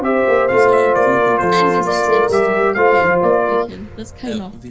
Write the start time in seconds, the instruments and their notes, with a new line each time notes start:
0.00 tuba C4, trombone G4, horn C5, trumpet E5
0.27 tuba A#3
0.47 tuba A3, trombone F4, trumpet F5
0.72 trumpet E5
0.94 tuba A#3, trumpet D5
1.18 horn A#4
1.38 tuba F3, horn A4, trumpet C5
1.85 tuba A#3, horn A#4, trumpet D5
2.06 tuba A3
2.29 tuba G3, trombone G4, trumpet E5
2.74 tuba A3, trombone F4, horn C5, trumpet F5
3.01 tuba F3
3.22 tuba A#3, trumpet D5
3.46 horn A#4